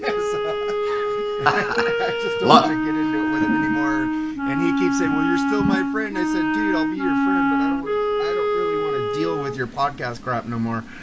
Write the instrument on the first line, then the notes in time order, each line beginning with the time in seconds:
clarinet
0.00 G#4
1.72 A#4
2.59 D#4
4.34 C#4
6.11 D#4
6.95 C#4
7.83 G#4